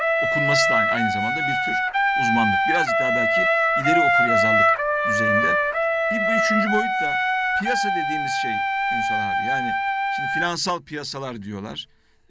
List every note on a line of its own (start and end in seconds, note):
0.00 0.94 E5
0.94 1.90 F#5
1.93 2.86 G5
2.86 3.81 E5
3.84 4.27 F5
4.27 4.75 E5
4.77 5.72 D5
5.73 6.66 E5
6.66 7.61 F#5
7.64 10.50 G5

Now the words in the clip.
okunması da aynı zamanda bir tür uzmanlık. Birazcık daha belki ileri okur yazarlık düzeyinde. Bir bu üçüncü boyut da piyasa dediğimiz şey Ünsal abi. Yani şimdi finansal piyasalar diyorlar.